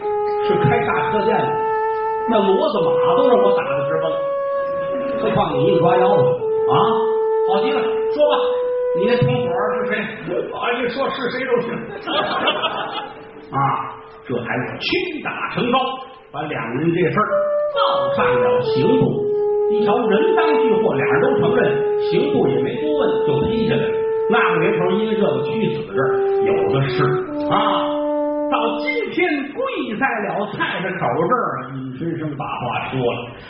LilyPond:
\new Staff \with { instrumentName = "horn" } { \time 4/4 \tempo 4 = 66 gis'4 a'2 b'4 | cis''2 b'4 a'4~ | a'4 b'2 a'4~ | a'1~ |
a'2. d''8 cis''8 | b'8 a'8 gis'4 a'4 gis'4~ | gis'4 a'2.~ | a'8 g'4 fis'8 d'2 | }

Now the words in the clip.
是开大车店的，那骡子马都让我打的直蹦，何况你一个抓腰的啊！好极了，说吧，你那同伙是谁？啊，一说是谁都行啊！这才是屈打成招，把两人这事儿报上了刑部。一瞧人赃俱获，俩人都承认，刑部也没多问，就批下来了。那个年头，因为这个屈死这儿有的是啊。到今天跪在了太太口这儿，尹春生把话说了，